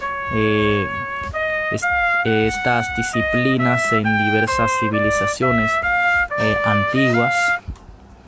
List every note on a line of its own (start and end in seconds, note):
0.00 1.32 C#5
1.32 1.77 D#5
1.81 2.25 F5
2.25 3.12 F#5
3.12 3.57 D#5
3.58 4.03 E5
4.04 4.47 G5
4.47 4.92 C5
4.92 5.37 D5
5.41 5.82 E5
5.82 6.27 F5
6.30 6.94 D5
6.94 7.13 D#5
7.13 7.58 F5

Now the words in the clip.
eh, estas disciplinas en diversas civilizaciones eh, antiguas